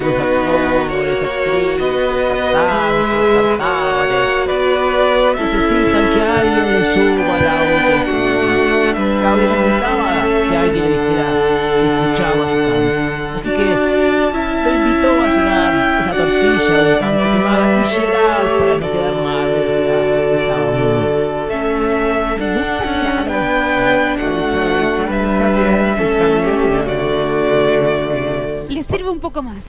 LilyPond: <<
  \new Staff \with { instrumentName = "violin" } { \time 4/4 \tempo 4 = 67 b'4 cis''4 dis''4 e''4 | fis''4 d''4 e''4 fis''4 | g''4 fis''4 e''2 | fis''2. a''4~ |
a''4 g''4 fis''4 e''4~ | e''4 d''2. | e''4 fis''4 g''4 fis''4 | e''2 d''2 | }
  \new Staff \with { instrumentName = "violin" } { \time 4/4 fis'2 b'2 | cis''4 b'4 a'2 | b'4 fis'4 b'4 a'4~ | a'2. d''4 |
e''2 d''2 | cis''4 a'2.~ | a'2 b'4 fis'4 | b'4 a'8 g'8 fis'2 | }
  \new Staff \with { instrumentName = "viola" } { \time 4/4 dis'4 fis'2 gis'4 | fis'2 e'4 d'4~ | d'2. cis'4 | d'2. fis'4 |
e'2 fis'8 a'8 b'4 | a'8 g'8 fis'2. | cis'4 d'2.~ | d'4 cis'4 a2 | }
  \new Staff \with { instrumentName = "cello" } { \time 4/4 b4 ais4 b4 gis4 | ais4 b4 cis'4 d'4 | b4 a4 g4 a4 | d2. d'4 |
cis'2 d'4 g4 | a4 d2. | a4 d'8 cis'8 b4 a4 | g4 a4 d2 | }
>>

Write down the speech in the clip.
los actores, actrices, cantantes, cantadores. Necesitan que alguien le suba la autoestima. Claudia necesitaba que alguien le dijera que escuchaba su canto. Así que lo invitó a cenar esa tortilla un tanto quemada y Gerard, para no quedar mal, le decía que estaba muy rico. ¿Le gusta Gerard? Eh, está, está, está bien, está bien. eh, eh, eh, eh, Le sirve un poco más.